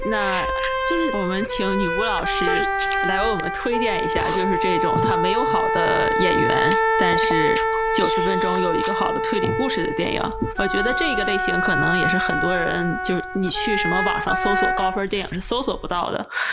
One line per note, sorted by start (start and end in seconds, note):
0.00 1.48 C5
1.48 2.22 B4
2.22 3.70 G4
3.71 10.55 A4
10.55 13.51 F#4
13.53 14.26 G#4
14.26 15.00 F#4